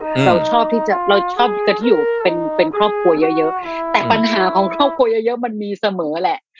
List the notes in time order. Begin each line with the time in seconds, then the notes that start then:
0.00 D#4
0.90 F4
1.36 G#4
1.82 A#4
2.25 D#4
2.72 G#4
3.21 F#4
3.64 E4